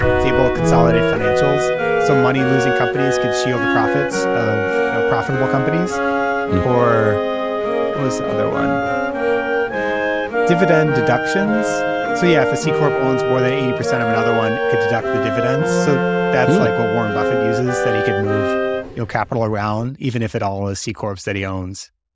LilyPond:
<<
  \new Staff \with { instrumentName = "clarinet" } { \time 4/4 \tempo 4 = 102 b'4. cis''8 dis''4 f''4 | fis''4 gis''2 fis''4~ | fis''2 f''4 dis''4~ | dis''2~ dis''8 f''4 g''8~ |
g''8 gis''4 f''4 g''4 f''8~ | f''4. dis''2 f''8~ | f''8 g''4 e''4 f''4.~ | f''2 g''4 dis''4 | }
  \new Staff \with { instrumentName = "clarinet" } { \time 4/4 fis'4 gis'8 ais'8 b'2 | cis''4 dis''4 cis''8 b'8 ais'4~ | ais'4 gis'2.~ | gis'2.~ gis'8 ais'8~ |
ais'8 c''4 ais'2 c''8~ | c''8 ais'2. cis''8~ | cis''4. c''2~ c''8~ | c''2 d''4 c''4 | }
  \new Staff \with { instrumentName = "horn" } { \time 4/4 dis'4 e'4 fis'4 gis'4 | fis'2 f'4 cis'4~ | cis'4 dis'4 cis'4 c'4~ | c'4 cis'8 dis'8 c'8 cis'4.~ |
cis'8 dis'4 d'4 dis'4.~ | dis'8 d'4 g'2 ais'8 | gis'8 ais'4 g'8 ais'4 a'4~ | a'4 gis'4 g'2 | }
  \new Staff \with { instrumentName = "double bass" } { \time 4/4 b4 e4 b4 ais8 gis8 | ais4 b4 cis'4 fis4 | ais4 c'4 cis'4 gis4~ | gis4 ais8 c'8 gis8 cis'8 c'8 ais8~ |
ais8 gis4 ais4 dis4 gis8~ | gis8 ais4 dis2 ais8~ | ais4. c'4 f4.~ | f4 c'4 b4 c'4 | }
>>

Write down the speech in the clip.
it's able to consolidate financials. So money losing companies can shield the profits of you know, profitable companies. Mm. Or what was the other one? Dividend deductions. So yeah, if a C Corp owns more than 80% of another one, it could deduct the dividends. So that's mm. like what Warren Buffett uses, that he could move, you know, capital around, even if it all is C Corps that he owns.